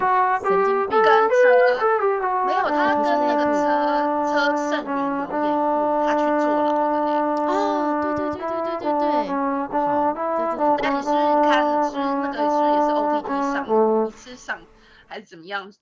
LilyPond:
\new Staff \with { instrumentName = "trombone" } { \time 4/4 \tempo 4 = 136 fis'4 g'4 a'4 b'4 | a'8 g'8 fis'4 d'2~ | d'2. cis'4 | d'1~ |
d'2. e'4 | d'4 cis'4 d'4 e'4 | d'8 cis'8 d'2 cis'4 | d'2 cis'4 a4 | }